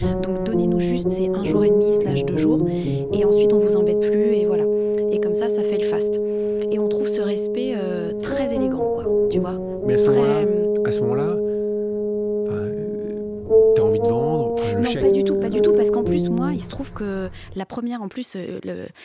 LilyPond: \new Staff \with { instrumentName = "tuba" } { \time 4/4 \tempo 4 = 116 fis4 f4 fis8. dis16 gis4 | cis8 dis8 f8 cis8 gis2~ | gis1~ | gis1 |
cis'8 c'8 ais8 gis8 fis4 gis4~ | gis1~ | gis2 a4 ais4~ | ais4 g4 gis4 f4 | }